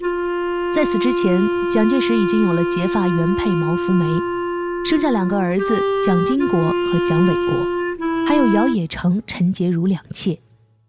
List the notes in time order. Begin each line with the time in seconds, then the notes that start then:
0.00 F4
5.56 G4
6.37 F4
7.98 E4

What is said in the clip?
在此之前，蒋介石已经有了结发原配毛福梅，生下两个儿子蒋经国和蒋纬国。还有姚冶诚、陈洁如两妾，